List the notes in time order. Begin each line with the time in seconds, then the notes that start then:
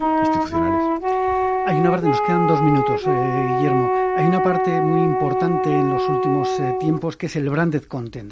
0.00 D#4
0.49 E4
0.99 F#4
2.00 G#4
3.00 F#4